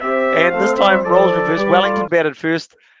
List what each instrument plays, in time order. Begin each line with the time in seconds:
0.00 bassoon C4, trombone G4, horn C5, trumpet E5
0.49 bassoon A3, trombone C4, trumpet F5
0.77 bassoon G3, trumpet E5
1.04 bassoon F3, trombone A4, trumpet D5
1.55 bassoon G3, trombone G4, horn B4
1.82 trombone F4, horn A4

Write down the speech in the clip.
And this time rolls reversed. Wellington batted first